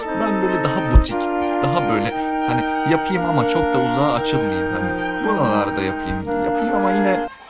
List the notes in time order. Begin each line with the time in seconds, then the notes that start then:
0.00 D#4 A4 D#5
0.06 C4
1.08 D4 F4 A#4 F5
2.10 D#4 G5
3.11 A#3 D4 F5
4.15 D#3 D#4 G5
4.69 F3
5.23 G3
5.72 G#3
6.24 A#3 D4 F5
6.74 G#4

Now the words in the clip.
Ben böyle daha butik, daha böyle hani yapayım ama çok da uzağa açılmayayım. Hani buralarda yapayım. Yapayım ama yine